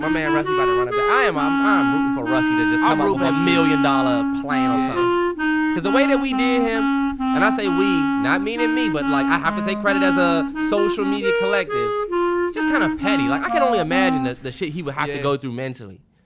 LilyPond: \new Staff \with { instrumentName = "clarinet" } { \time 4/4 \tempo 4 = 134 dis'8 e'8 fis'4 gis'4 cis'4~ | cis'4 dis'2 cis'4~ | cis'2 c'4 f'4 | dis'4 cis'4 c'4 cis'4 |
c'4 cis'2 dis'4 | cis'4 gis4 cis'4. dis'8 | f'8 cis'8 ais'4 gis'4 f'4 | dis'4 cis'4 ais4 c'4 | }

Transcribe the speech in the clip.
My man Russy about to run up there. I am I'm, I'm rooting for Russy to just I'm come up with a for him too. million dollar plan or Yeah. something. Cause the way that we did him, and I say we, not meaning me, but like I have to take credit as a social media collective. It's just kind of petty. Like I can only imagine the, the shit he would have to go through mentally.